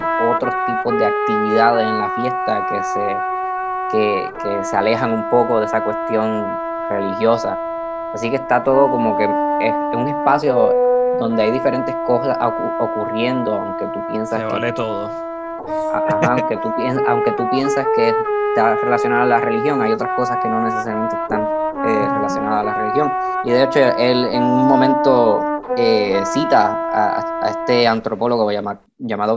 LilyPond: \new Staff \with { instrumentName = "trombone" } { \time 4/4 \tempo 4 = 69 e'8 fis'8 gis'4 fis'2~ | fis'4 e'2.~ | e'2 d'2 | b4 e'2.~ |
e'2 dis'4 e'8 gis'8 | fis'16 gis'16 a'8 gis'2 fis'4 | e'8 dis'8 cis'4 fis'4 e'4 | d'4. b8 e'2 | }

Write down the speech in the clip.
otros tipos de actividades en la fiesta que se, que, que se alejan un poco de esa cuestión religiosa. Así que está todo como que es, es un espacio donde hay diferentes cosas ocu- ocurriendo, aunque tú piensas Se que vale todo. ajá, aunque, tú, piens- aunque tú piensas que está relacionada a la religión, hay otras cosas que no necesariamente están eh, relacionadas a la religión. Y de hecho, él en un momento eh, cita a, a este antropólogo llama- llamado